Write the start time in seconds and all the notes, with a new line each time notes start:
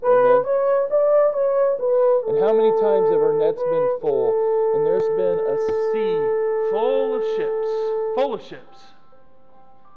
0.02 B4
0.43 C#5
0.90 D5
1.33 C#5
1.79 B4
2.23 A4
3.56 B4
4.01 A4